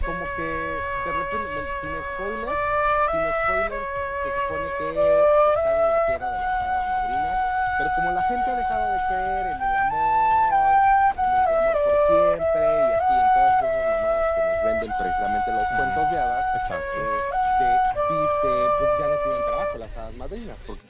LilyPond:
\new Staff \with { instrumentName = "flute" } { \time 4/4 \tempo 4 = 97 cis''1 | d''4 e''4 cis''2 | d''4 e''4 fis''2~ | fis''2.~ fis''8 g''8 |
a''4 g''4 fis''8 e''8 d''4 | e''4 fis''4 e''2 | fis''2. cis''4 | fis''4 d''2. | }